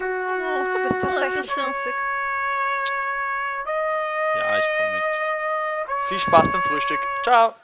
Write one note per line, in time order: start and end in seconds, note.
0.00 1.46 F#4
1.48 3.65 C#5
3.65 5.85 D#5
5.87 7.29 C#5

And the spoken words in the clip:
Oh, Du bist tatsächlich putzig. Ja, ich komme mit. Viel Spaß beim Frühstück. Ciao.